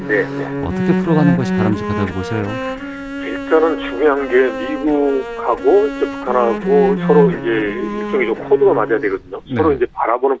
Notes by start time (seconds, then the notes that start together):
0.00 C#3
0.69 F#3
1.05 F3
1.40 F#3
1.73 G#3
2.09 A#3
2.45 C4
2.78 C#4
4.17 C4
4.90 A#3
5.58 C#4
6.26 G#3
6.63 F#3
6.97 F3
7.34 C#3
7.65 G#3
8.39 C#3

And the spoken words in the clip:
네, 네. 어떻게 풀어가는 것이 바람직하다고 보세요? 일단은 중요한 게 미국하고 이제 북한하고 서로 이제 일종의 좀 코드가 맞아야 되거든요. 네. 서로 이제 바라보는